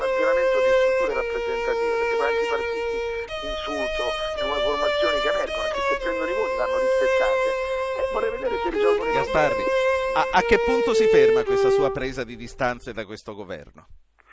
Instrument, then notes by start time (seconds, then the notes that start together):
violin
0.00 C5
1.09 A#4
3.28 D#5
4.37 D5
5.46 D#5
5.73 C#5
5.99 C5
8.44 A#4
8.73 G#4
9.00 A#4
9.26 C5
10.37 A#4
10.91 A4
11.45 G4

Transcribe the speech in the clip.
azzeramento di strutture rappresentative, perché poi anche i partiti insulto, le nuove formazioni che emergono, che se prendono i voti vanno rispettate, e vorrei vedere se risolvono i Gasparri, problemi. A, a che punto si ferma questa sua presa di distanze da questo governo?